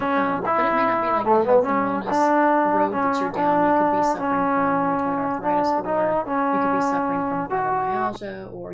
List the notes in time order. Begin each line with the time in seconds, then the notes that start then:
0.00 C#4
0.45 E4
1.24 A3
1.44 B3
1.62 C#4
2.10 D4
2.91 C#4
3.36 D4
4.18 C#4
5.42 D4
5.84 D#4
6.26 C#4
7.49 F#4